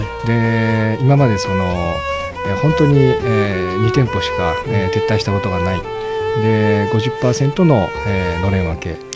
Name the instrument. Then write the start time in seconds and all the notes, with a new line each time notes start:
violin
0.01 A#4
1.17 B4
1.74 C#5
2.35 B4
2.93 A4
3.20 G4
3.51 F#4
4.06 B4
4.65 A4
5.24 B4
5.82 A4
7.55 A#4